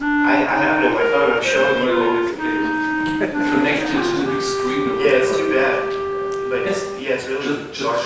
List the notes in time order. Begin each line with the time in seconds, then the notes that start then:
0.00 D4
0.49 D#4
0.96 A#4
1.43 C5
1.86 F4
2.36 D#4
3.30 D4
3.76 D#4
3.98 F4
4.23 G4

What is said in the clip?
I, I have it in my phone. I'm showing people. it's okay. Connect it to the big screen. or Yeah, it's too bad, but it's yeah, it's really Just, just garbage.